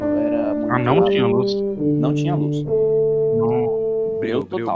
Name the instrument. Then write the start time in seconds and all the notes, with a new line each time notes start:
tuba
0.00 D4
0.89 G3
1.77 D3
2.66 A3